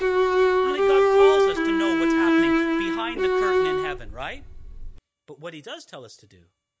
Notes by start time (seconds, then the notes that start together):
0.00 F#4
0.76 G4
1.56 E4
3.16 F#4